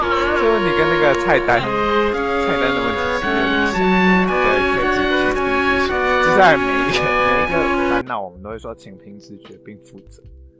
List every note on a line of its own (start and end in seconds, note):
0.00 1.60 A#3
0.00 1.60 F4
0.00 1.62 A#4
0.00 1.61 C#5
1.60 2.12 G#3
1.60 3.21 G#4
1.60 2.15 C5
1.60 2.13 D#5
2.12 2.92 C#4
2.12 4.29 C#5
2.12 3.20 F5
2.94 3.20 B3
3.21 3.47 A3
3.21 3.72 C#4
3.21 3.73 F#5
3.47 3.74 G#3
3.72 4.28 F#3
3.72 7.47 F#4
3.72 4.26 A5
4.26 4.53 B3
4.26 4.54 D5
4.26 4.80 G#5
4.53 4.80 C#4
4.53 5.08 C#5
4.80 5.34 D4
4.80 5.34 F#5
5.10 5.34 B4
5.34 5.89 C#4
5.34 5.88 C#5
5.34 5.88 G#5
5.88 6.44 B3
5.88 6.41 D5
5.88 6.42 F#5
6.41 6.92 C#4
6.41 6.94 C#5
6.41 8.01 G#5
6.92 7.45 B3
6.92 7.48 D5
7.50 8.01 C#4
7.50 8.01 F4
7.50 7.76 C#5
7.77 8.01 B4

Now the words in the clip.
这个问题跟那个菜单菜单的问题其实有点像。对啊，对，可以凭请凭直觉。接下来每一个每一个烦恼，我们都会说请凭直觉并负责。